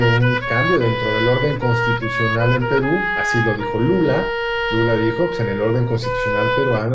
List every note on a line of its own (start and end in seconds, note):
0.00 0.20 A#4
0.20 0.40 B4
0.40 0.79 C#5
0.79 1.59 B4
1.60 2.00 A#4
2.00 2.39 C#5
2.39 2.59 B4
2.61 2.81 A#4
2.81 3.58 G#4
3.58 5.98 A#4
6.02 6.81 B4